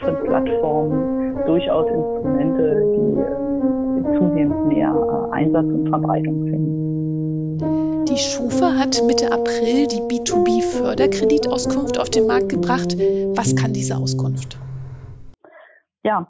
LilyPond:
\new Staff \with { instrumentName = "tuba" } { \time 4/4 \tempo 4 = 134 cis'8 c'8 ais4 c'4 cis'4 | ais4 c'4 gis4 cis'4 | c'4 d'4 dis'4 ais4 | dis1~ |
dis4 dis'4 cis'4 c'4 | ais2. f'4 | b8 g8 a8 b8 c'8 b8 a8 g8 | f4 g4 c2 | }